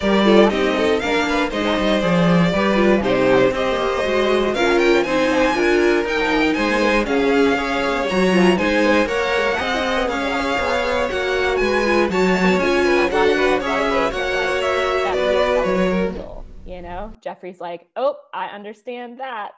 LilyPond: <<
  \new Staff \with { instrumentName = "violin" } { \time 4/4 \tempo 4 = 119 d''4 dis''4 f''4 dis''4 | d''2 c''4 dis''4~ | dis''4 f''8 g''8 gis''2 | g''4 gis''4 f''2 |
ais''4 gis''4 fis''2 | f''2 fis''4 gis''4 | a''4 gis''4 fis''4 e''4 | fis''4 e''4 d''4 cis''4 | }
  \new Staff \with { instrumentName = "violin" } { \time 4/4 ais'8 a'8 g'8 a'8 ais'8 b'8 c''4~ | c''4 b'4 g'4 c''4~ | c''4 ais'4 c''4 ais'4~ | ais'4 c''4 gis'4 cis''4~ |
cis''4 c''4 cis''4 dis''4 | cis''2. b'4 | cis''4. b'8 a'8 b'8 cis''8 b'8 | cis''2 b'4. ais'8 | }
  \new Staff \with { instrumentName = "viola" } { \time 4/4 g'8 f'8 dis'4 d'4 dis'4 | gis'4 g'8 f'8 dis'4 g'4 | fis'4 f'4 dis'4 f'4 | dis'2 cis'4 gis'4 |
fis'8 f'8 dis'4 ais'4 gis'4~ | gis'2 fis'4. f'8 | fis'4 f'4 fis'4 gis'4 | fis'1 | }
  \new Staff \with { instrumentName = "cello" } { \time 4/4 g4 c'4 ais4 gis8 g8 | f4 g4 c4 c'8 ais8 | gis4 cis'4 c'4 d'4 | dis'4 gis4 cis'2 |
fis4 gis4 ais4 c'4 | cis'4 b4 ais4 gis4 | fis4 cis'4 d'4 cis'4 | ais2 b4 fis4 | }
>>